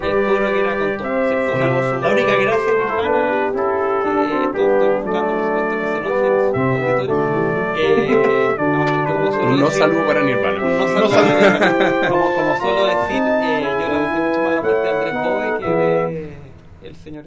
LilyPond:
<<
  \new Staff \with { instrumentName = "trumpet" } { \time 4/4 \tempo 4 = 119 d''2 e''2 | d''4 c''4 b'4 a'4~ | a'4 g'4 d''2~ | d''4 e''4 d''2 |
e''4 d''4 b'8 c''8 d''4~ | d''4 e''4 f''4 g''4 | a''4 ais''8 a''4. gis''4~ | gis''4 fis''2 e''4 | }
  \new Staff \with { instrumentName = "horn" } { \time 4/4 b'2 c''2 | b'4 a'4. g'4.~ | g'8 fis'8 d'2. | g'2 fis'8 g'8 a'8 g'8~ |
g'4 fis'4 g'8 a'8 b'4~ | b'4 c''4 d''4 c''4~ | c''4 d''4 dis''4 gis'8 a'8 | b'4 cis''4 b'8 a'8 gis'4 | }
  \new Staff \with { instrumentName = "trombone" } { \time 4/4 g'1~ | g'4. fis'16 e'16 d'4 e'4 | d'8 c'8 b4 a2 | b4 c'8 b8 a4. ais8 |
c'4 d'2 g'4~ | g'2 a'4 g'4 | f'8 e'8 f'4 dis'4 e'4~ | e'2 dis'4 b4 | }
  \new Staff \with { instrumentName = "tuba" } { \time 4/4 g2 c'4 c4 | g4 a4 b4 cis'4 | d'4 g4 fis2 | g4 c4 d8 e8 fis8 g8 |
a4 d4 g2~ | g4 c'4 d'4 e'4 | f'4 ais4 c'4 cis'8 d'8 | e'4 a4 b4 e4 | }
>>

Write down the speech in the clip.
y el coro que era con todo, ¿cierto? O sea, la única gracia de Nirvana, que eh, esto estoy buscando por supuesto que se enojen sus auditores, eh, yo como suelo Un no decir- saludo para Nirvana. un no No saludo saludo. para Nirvana. como, como suelo decir, eh, yo lamenté mucho más la muerte de Andrés Boe que de el señor